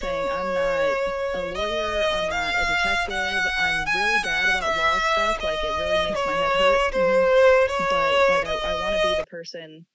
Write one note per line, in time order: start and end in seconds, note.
0.01 1.54 C#5
1.54 2.30 D#5
2.30 3.07 F5
3.10 3.86 F#5
3.86 4.23 G#5
4.23 4.60 F#5
4.60 5.37 E5
5.40 6.14 D#5
6.14 6.91 C#5
6.92 7.67 C5
7.67 8.44 C#5
8.45 9.22 D#5